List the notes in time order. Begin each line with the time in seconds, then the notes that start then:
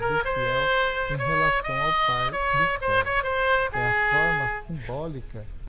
0.00 A#4
0.25 C5
1.18 C#5
1.63 D#5
2.32 C#5
2.81 C5
3.04 C#5
3.23 C5
3.72 G#4